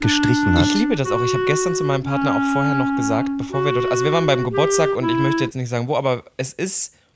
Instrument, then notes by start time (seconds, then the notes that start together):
clarinet
0.00 D4
1.02 F#4
2.01 C#4
3.50 F#4
4.50 G4
4.98 E4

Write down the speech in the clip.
gestrichen hat. Ich liebe das auch. Ich habe gestern zu meinem Partner auch vorher noch gesagt, bevor wir dort. Also wir waren beim Geburtstag und ich möchte jetzt nicht sagen wo, aber es ist.